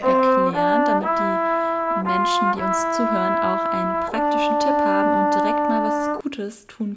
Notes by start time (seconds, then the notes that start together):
0.02 C4
0.53 D4
1.03 E4
2.05 F4
2.57 E4
4.12 D4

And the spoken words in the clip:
erklären, damit die Menschen, die uns zuhören, auch einen praktischen Tipp haben und direkt mal was Gutes tun